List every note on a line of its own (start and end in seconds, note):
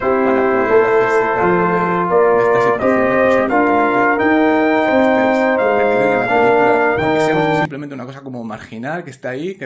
0.00 0.69 C4
0.00 1.39 E4
0.00 0.69 G4
0.00 2.09 C5
0.69 1.39 A3
0.69 2.08 A4
1.39 2.10 F3
1.39 2.79 F4
2.09 2.79 A#3
2.09 2.78 A#4
2.09 2.78 D5
2.78 3.50 C4
2.78 3.50 G4
2.78 3.48 C5
2.78 3.48 D#5
3.48 4.20 D4
3.48 4.17 F4
3.48 4.85 A#4
3.48 4.18 F5
4.17 6.26 D#4
4.17 4.90 D#4
4.17 5.58 G5
4.85 5.59 C4
4.85 6.24 C5
5.58 6.27 G#3
5.58 6.97 F5
6.25 6.97 A#3
6.25 6.98 D4
6.25 7.65 A#4
6.97 7.65 D#3
6.97 7.33 D#4
6.97 7.65 G5
7.33 7.65 D4